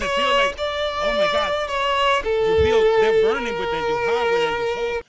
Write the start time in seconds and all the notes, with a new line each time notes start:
0.00 C#5
0.57 D5
1.67 C#5
2.24 A4
3.34 A#4